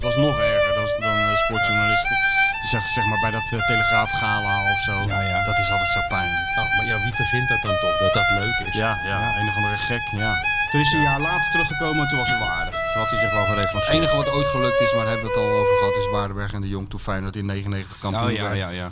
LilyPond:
\new Staff \with { instrumentName = "violin" } { \time 4/4 \tempo 4 = 118 d''2 e''4 f''4 | g''4 a''2 f''4 | g''2 f''2 | g''2 gis''4 dis''4 |
f''8 fis''8 gis''2. | fis''8 gis''8 a''4 gis''4 fis''4~ | fis''4 e''2 dis''4 | cis''2 b'2 | }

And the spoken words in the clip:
Dat is nog erger dan, dan eh, sportjournalisten. Zeg, zeg maar bij dat uh, Telegraaf Gala of zo. Ja, ja. Dat is altijd zo pijnlijk. Oh, maar ja, wie verzint dat dan toch? Dat dat leuk is. Ja, ja, Ja. een of andere gek, ja. Toen is hij een jaar later teruggekomen en toen was het wel aardig. Toen had hij zich wel Het gereferenceerd. enige wat ooit gelukt is, maar daar hebben we het al over gehad, is Waardenberg en de Jong toen Feyenoord in 99 kampioen Oh, ja.